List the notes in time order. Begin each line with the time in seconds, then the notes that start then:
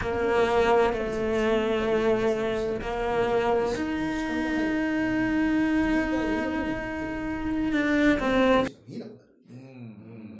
0.01 A#3
0.93 A3
2.81 A#3
3.75 D#4
7.72 D4
8.19 C4